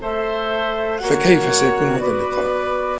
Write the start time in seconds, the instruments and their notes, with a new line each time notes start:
0.00 bassoon A3, clarinet A4, oboe C5, flute E5
0.97 bassoon A#3, clarinet F#4, oboe C#5, flute F#5
1.99 bassoon B3, oboe B4, flute D5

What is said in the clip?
فكيف سيكون هذا اللقاء؟